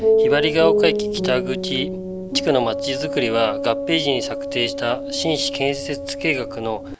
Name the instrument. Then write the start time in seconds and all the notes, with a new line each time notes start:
tuba
0.00 A3
0.58 G#3
1.16 F#3
2.31 C#4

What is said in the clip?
ひばりが丘駅北口地区のまちづくりは合併時に策定した新市建設計画の